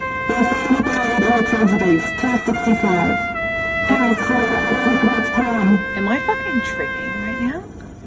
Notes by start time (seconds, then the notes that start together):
0.00 C5
0.83 D5
1.66 E5
2.53 F5
3.34 E5
4.17 D5
5.40 C5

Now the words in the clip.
They'll find buried all tragedies. 265. Parents, hurry, I don't have much time. Am I fucking tripping right now?